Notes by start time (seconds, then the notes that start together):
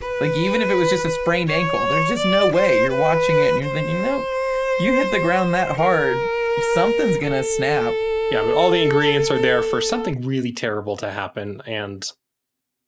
0.01 B4
1.47 C#5
2.16 D5
2.53 C5
2.89 B4
3.62 C5
5.77 A#4
7.23 A4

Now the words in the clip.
Like even if it was just a sprained ankle, there's just no way. You're watching it and you're thinking, no, you hit the ground that hard, something's gonna snap. yeah, but all the ingredients are there for something really terrible to happen, and